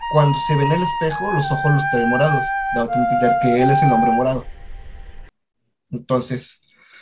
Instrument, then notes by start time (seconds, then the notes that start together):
flute
0.00 A#5
1.08 G#5
1.43 G5
2.87 F5
3.56 G5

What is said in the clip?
cuando se ve en el espejo, los ojos los trae morados, dado a entender que él es el hombre morado. Entonces,